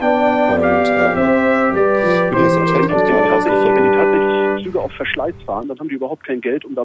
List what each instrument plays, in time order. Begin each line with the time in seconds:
0.00 tuba B3, trombone D4, horn D5, trumpet G5
0.58 trombone G4, trumpet F5
1.15 tuba C4, horn C5, trumpet E5
1.73 tuba G3, horn B4, trumpet D5
2.03 tuba F3
2.33 tuba E3, trumpet C5, horn C5
2.64 horn A#4
2.88 tuba F#3, trombone D4, horn A4, trumpet D5
3.46 tuba G3, horn G4, trumpet B4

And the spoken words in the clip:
Und ähm, ja. Übrigens, der also Chat hat gerade rausgefunden. Wenn die tatsächlich Züge auf Verschleiß fahren, dann haben die überhaupt kein Geld, um da